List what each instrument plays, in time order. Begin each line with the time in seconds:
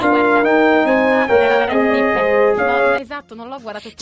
0.00 tuba D4, trombone F4, horn A#4, trumpet F5
0.42 tuba D#4, trombone D#4, trumpet G5
0.84 tuba C4, horn C5, trumpet G#5
1.26 tuba A#3, trombone A#4, horn C#5, trumpet G5
1.68 tuba C4, trombone G#4, trumpet D#5, horn D#5
1.90 horn C#5
2.14 tuba G#3, horn C5
2.57 tuba C#4, horn C#5, trumpet F5